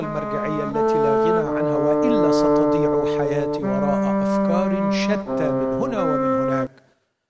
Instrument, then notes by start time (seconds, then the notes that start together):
bassoon
0.00 G#3
0.72 A3
1.44 D3
3.61 G3
5.24 C3
5.94 C4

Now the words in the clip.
المرجعية التي لا غنى عنها وإلا ستضيع حياتي وراء أفكار شتى من هنا ومن هناك